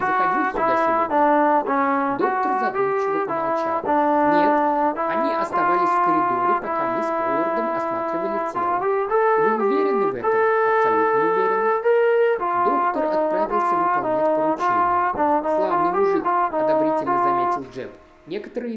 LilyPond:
\new Staff \with { instrumentName = "trombone" } { \time 4/4 \tempo 4 = 109 fis'4 e'4 d'4 cis'4 | fis'4 g'4 e'4 d'4~ | d'4 e'4 f'2 | e'2.~ e'8 f'8 |
g'8 a'4 g'4 a'4.~ | a'4. ais'4 f'4 dis'8~ | dis'8 f'4 dis'4 f'4 d'8 | dis'8 f'8 g'8 f'8 dis'4 f'4 | }